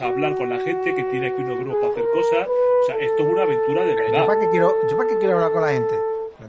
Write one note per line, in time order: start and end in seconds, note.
0.01 1.69 F#4
1.69 1.94 G#4
1.96 2.44 A#4
2.46 2.92 B4
2.92 6.33 A4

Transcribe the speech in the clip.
hablar con la gente, que tiene aquí unos grupos para hacer cosas. O sea, esto es una aventura de Pero ¿Yo verdad. para qué quiero, yo para qué quiero hablar con la gente? No